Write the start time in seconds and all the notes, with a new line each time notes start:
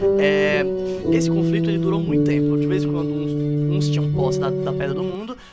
0.00 G3
0.51 F#3
1.04 E3
2.06 D3
4.13 F#3